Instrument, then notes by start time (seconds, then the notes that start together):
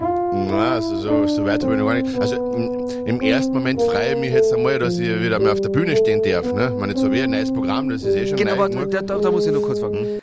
tuba
0.00 F4
0.49 E4
1.07 D4
1.61 C4
2.13 B3
3.20 C4
3.76 A#3
4.30 A3
4.81 F3
5.38 G3
5.90 A3
6.42 B3
6.94 C4
8.03 G3
9.14 G#3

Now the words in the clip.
Na, also so, so weit habe ich noch gar nicht. Also im ersten Moment freue ich mich jetzt einmal, dass ich wieder mal auf der Bühne stehen darf. Ne? Ich meine, jetzt habe ich ein neues Programm, das ist eh schon Genau, aber da, da, da muss ich noch kurz fragen.